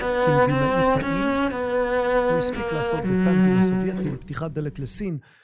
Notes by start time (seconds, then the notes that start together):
0.00 B3
0.49 C4
1.01 C#4
1.51 B3
2.55 A#3
3.03 F#3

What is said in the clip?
כמדינאי פעיל? הוא הספיק לעשות דטנט עם הסובייטים, פתיחת דלת לסין,